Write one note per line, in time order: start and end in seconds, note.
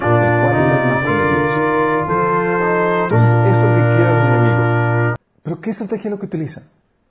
0.00 0.55 A#2
0.00 0.51 D4
0.00 1.01 F4
0.00 2.06 D5
0.51 1.02 C3
0.51 1.03 D#4
1.02 1.52 D3
1.02 2.60 F4
1.02 2.07 A#4
1.52 2.03 D#3
2.07 3.10 F3
2.07 3.10 A4
2.07 3.10 C5
2.60 3.09 D#4
3.09 5.16 A#2
3.09 5.16 D4
3.09 5.16 F4
3.09 5.16 A#4